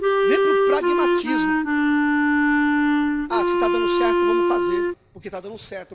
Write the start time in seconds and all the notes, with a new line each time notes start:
0.00 G4
0.80 F4
1.23 D#4
1.64 D4
3.29 F4